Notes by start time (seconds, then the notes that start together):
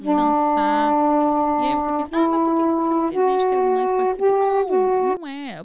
0.00 D4
2.08 E4
3.11 F#4
4.15 G4
4.65 F#4